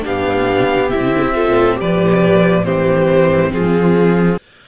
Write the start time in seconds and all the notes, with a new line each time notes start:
0.00 B3 D4 G4 F5
0.89 C4 E4 E5
1.34 F4 A4
1.74 G4 B4 D5
1.81 F3
2.63 E3 C4 G4 C5
3.52 F3 F4 G#4